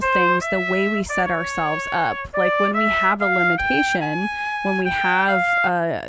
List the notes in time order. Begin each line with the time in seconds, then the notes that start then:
0.01 C5
0.40 E5
1.08 D5
1.24 C#5
2.33 D5
2.73 E5
3.19 F5
3.57 G5
4.00 G#5
4.85 G5
5.27 F5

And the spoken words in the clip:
things, the way we set ourselves up, like when we have a limitation, when we have uh,